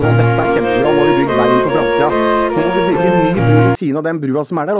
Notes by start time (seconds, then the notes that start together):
0.00 A#2 C#4 F4 A#4
0.44 A#3
0.62 D#4 C5
0.83 F4 A#4 C#5
1.26 A3 F#4 C5 D#5
1.66 A#3 F4 A#4 C#5
2.09 A3 C5 D#5
2.49 A#3 A#4
2.55 C#5
2.91 F3 A4 C5
3.35 A#2 C#4 F4 A#4